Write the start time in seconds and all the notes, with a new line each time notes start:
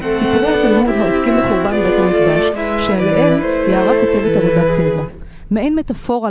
0.00 A3 C4 A4 F#5
0.41 B3 D4
0.85 C4 E4 G4 E5
1.29 F#4
1.69 B3 F4 G#4 D5
2.12 A3 A4
2.52 G#3 E4 B4 E5
2.98 E3 D5
3.41 A3 C5
3.82 A4
4.23 E3 B4
4.66 G#4